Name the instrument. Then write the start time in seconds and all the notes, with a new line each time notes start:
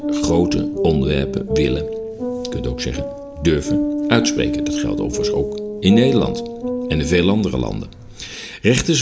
tuba
0.00 D4
0.74 G3
1.47 A3
2.19 B3
2.94 C#4
3.63 D4
5.11 G#3
5.88 A#3
6.61 B3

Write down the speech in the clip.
grote onderwerpen willen, je kunt ook zeggen durven, uitspreken. Dat geldt overigens ook in Nederland en in veel andere landen. Rechters